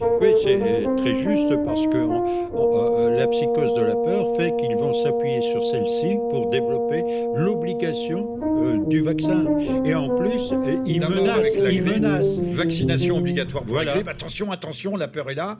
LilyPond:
\new Staff \with { instrumentName = "tuba" } { \time 4/4 \tempo 4 = 143 ais8 a8 g8 ais8 c'4 d'4 | dis'4 f'4 ais2~ | ais1~ | ais1~ |
ais1 | dis'4 dis4 dis'8 d'8 c'4 | b4 c'4 f8 g8 a8 g8 | fis8 d8 g8 f8 e8 c8 f4 | }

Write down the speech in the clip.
Oui, c'est très juste parce que euh, la psychose de la peur fait qu'ils vont s'appuyer sur celle-ci pour développer l'obligation euh, du vaccin. Et en plus, euh, il menace. il menace. Vaccination obligatoire pour voilà. la grippe. Attention, attention, la peur est là.